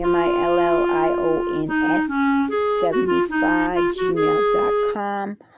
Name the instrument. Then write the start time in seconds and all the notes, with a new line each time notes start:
clarinet
0.01 F4
1.66 D#4
2.08 C#4
2.48 G#4
2.90 F#4
3.06 F4
3.28 D#4
3.73 F4
3.95 F#4
4.13 G#4